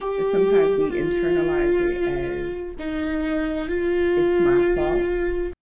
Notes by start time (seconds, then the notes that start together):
0.00 G4
0.90 F4
2.79 D#4
3.68 F4